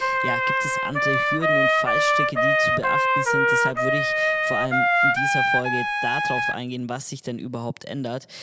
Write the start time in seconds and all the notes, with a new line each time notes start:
0.00 C5
0.94 D5
1.41 D#5
1.85 D5
2.35 D#5
2.82 C5
3.25 A#4
3.76 D#5
4.70 F5
5.15 G5
5.63 G#5